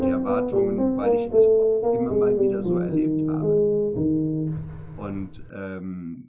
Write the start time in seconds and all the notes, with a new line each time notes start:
0.00 C4
0.25 B3
0.51 G3
0.77 C4
1.02 A#3
1.31 A3
1.82 A#3
2.09 G#3
2.36 G3
2.64 F3
2.88 D#3
3.41 G#3
3.96 D#3